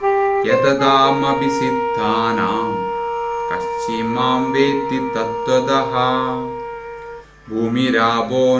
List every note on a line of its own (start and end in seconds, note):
0.00 0.47 G4
0.47 0.72 C5
0.75 1.00 G#4
1.02 7.25 A#4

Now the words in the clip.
यददामपि सिद्धानां कश्चिमां वेत्ति तत्त्वतः भूमिरापो